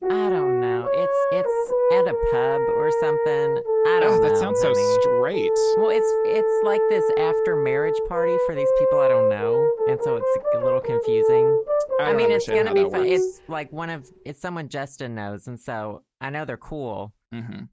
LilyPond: \new Staff \with { instrumentName = "horn" } { \time 4/4 \tempo 4 = 144 fis'2 cis''4. ais'8 | b'4 ais'2.~ | ais'8. a'2 b'4~ b'16~ | b'8. a'2.~ a'16~ |
a'2.~ a'8 b'8~ | b'8 c''2 ais'4 a'8 | ais'8 c''8 d''8 c''8 ais'8 a'4. | d''8 c''8 ais'4 a'8 g'8 fis'4 | }